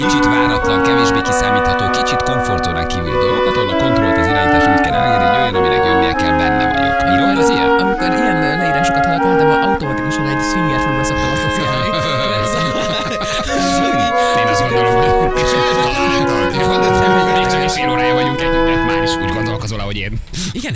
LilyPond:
<<
  \new Staff \with { instrumentName = "flute" } { \time 4/4 \tempo 4 = 98 b'4 cis''4 d''2~ | d''2 e''4 fis''4 | f''4 fis''4 gis''8 fis''8 f''4 | fis''2 f''4 g''4 |
gis''2. dis''4~ | dis''2 f''2 | fis''4 gis''2 fis''4~ | fis''2 gis''2 | }
  \new Staff \with { instrumentName = "oboe" } { \time 4/4 fis'1~ | fis'4 b'4. a'4. | b'4 cis''4 gis'2 | ais'4 gis'2 ais'4 |
c''1~ | c''2 cis''2~ | cis''4 dis''4 cis''8 b'8 ais'4~ | ais'4 b'2. | }
  \new Staff \with { instrumentName = "clarinet" } { \time 4/4 d'4 cis'4 b2~ | b4 fis'4 e'4 d'8 cis'8 | b4 fis'8 e'8 dis'4 cis'4~ | cis'4 dis'4 cis'2 |
dis'2. gis'4~ | gis'1 | fis'2 f'4 fis'4~ | fis'4 dis'4 e'2 | }
  \new Staff \with { instrumentName = "bassoon" } { \time 4/4 b4 ais4 b4 b,4~ | b,4 b4 cis'4 d'4 | gis4 ais4 c'4 cis'4 | ais4 c'4 cis'4 ais4 |
gis1~ | gis2 cis'4 b4 | ais4 b4 cis'4 fis4~ | fis4 b4 e2 | }
>>